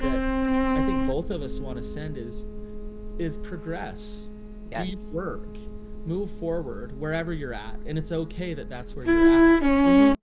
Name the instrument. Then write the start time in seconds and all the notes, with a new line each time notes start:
viola
0.00 C4
1.12 G#3
9.06 E4
9.61 C#4